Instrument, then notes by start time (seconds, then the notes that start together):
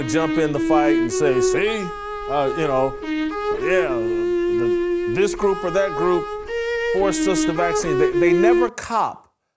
viola
0.00 D#4
0.56 E4
1.09 F#4
1.65 G#4
3.03 D#4
3.30 G#4
3.60 F#4
3.86 F4
5.37 G#4
6.48 A#4
7.01 D#4
7.55 G#4
7.84 F#4
8.12 F4